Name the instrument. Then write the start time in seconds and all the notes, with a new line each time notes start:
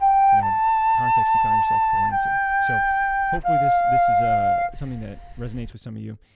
flute
0.00 G5
0.41 A5
2.10 G5
3.43 F5